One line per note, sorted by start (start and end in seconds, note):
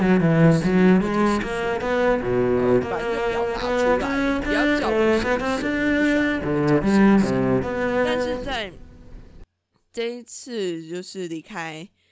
0.00 0.20 F#3
0.20 0.60 E3
0.63 1.01 F#3
1.01 1.41 G#3
1.42 1.81 A#3
1.81 2.21 B3
2.22 2.82 B2
2.82 3.60 A#3
3.60 4.00 B3
4.01 4.41 C#4
4.45 4.82 D4
4.82 5.22 A3
5.22 5.40 B3
5.40 5.60 C4
5.61 6.41 D4
6.44 6.82 D3
6.82 7.22 G3
7.23 7.62 C3
7.62 8.42 B3